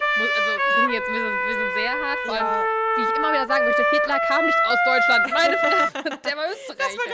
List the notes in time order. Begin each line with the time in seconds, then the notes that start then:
0.00 D5
0.57 C#5
0.87 B4
2.38 A4
3.48 D5
4.11 E5
4.68 F5
5.30 E5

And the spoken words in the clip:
Also finde ich jetzt ein bisschen, ein bisschen sehr hart. Vor Ja. allem, wie ich immer wieder sagen möchte, Hitler kam nicht aus Deutschland. Meine Fresse, der war Das war Österreicher.